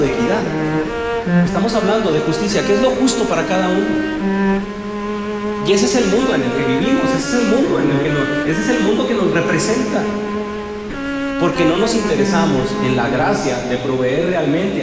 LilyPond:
\new Staff \with { instrumentName = "cello" } { \time 4/4 \tempo 4 = 143 ais4 dis4 ais4 f8 g8 | a4 ais4 c'4 ais4 | dis'2 g4 gis4~ | gis2~ gis16 cis'8 c'8 ais8.~ |
ais16 c'4 cis'4 cis4 d'8.~ | d'16 dis'4 gis2~ gis8.~ | gis2 cis'4. c'8 | ais8 gis8 g4 gis4 cis4 | }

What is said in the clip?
de equidad. Estamos hablando de justicia, que es lo justo para cada uno. Y ese es el mundo en el que vivimos, ese es el mundo en el que nos, ese es el mundo que nos representa. Porque no nos interesamos en la gracia de proveer realmente